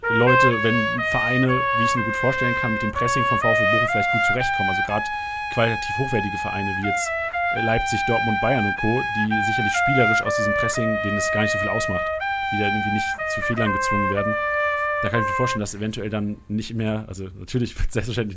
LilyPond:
\new Staff \with { instrumentName = "trumpet" } { \time 4/4 \tempo 4 = 123 ais'8 c''8 cis''4 dis''4 cis''4 | c''2 cis''4 dis''4 | f''4 g''4 gis''2~ | gis''2 f''8 e''8 f''8 g''8~ |
g''2 gis''4 g''4 | f''4 d''4 dis''2~ | dis''4 g''2 dis''8 d''16 dis''16 | c''4 d''2 c''4 | }